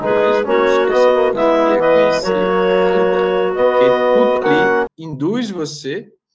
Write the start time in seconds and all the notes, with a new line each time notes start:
0.00 G#3 D#4 G#4 B4
0.43 A#3 C#4 F#4 C#5
0.88 B3 D#5
1.14 A#3
1.33 G#3 B3 E4 E5
1.77 E3 B4 D#5
2.21 F#3 A#3 F#4 C#5
3.54 B3 D#5
4.42 A#3 C#4 F#5